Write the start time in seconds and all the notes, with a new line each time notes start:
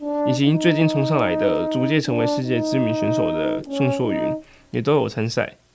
0.00 D4
0.42 D#4
2.05 D4
2.42 D#4
3.64 C#4
4.02 D#4